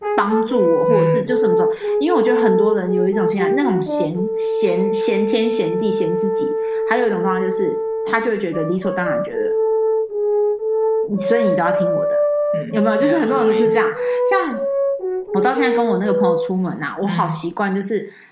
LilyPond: \new Staff \with { instrumentName = "horn" } { \time 4/4 \tempo 4 = 116 gis'8 a'8 b'4. a'4 gis'8 | a'4. gis'8 a'8 g'8 fis'8 d'8 | a'1~ | a'1~ |
a'8 d''8 cis''8 d''8 a'4. gis'8~ | gis'8 a'4 cis''4 d''4.~ | d''8 cis''4 a'4. b'4 | cis''4 fis'8 gis'8 ais'4 b'4 | }